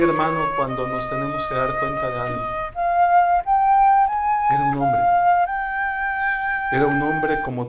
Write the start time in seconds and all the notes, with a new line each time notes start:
0.00 C#5
0.67 D#5
2.74 F5
3.45 G5
4.07 G#5
4.79 F5
5.45 G5